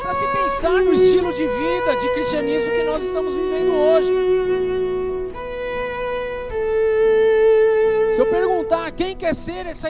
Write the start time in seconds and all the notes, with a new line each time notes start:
0.00 C#5
0.64 F#4
1.22 B4
2.38 A#4
2.96 F#4
5.34 B4
6.50 A4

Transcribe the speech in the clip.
para se pensar no estilo de vida, de cristianismo que nós estamos vivendo hoje. Se eu perguntar quem quer ser essa